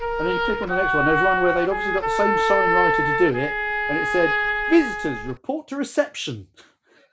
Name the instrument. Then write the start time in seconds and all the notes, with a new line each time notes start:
oboe
0.00 A#4
0.68 F#4
1.69 G#4
2.01 A4
3.32 G#4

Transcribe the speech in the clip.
And then you click on the next one. There's one where they'd obviously got the same sign writer to do it, and it said, visitors report to reception,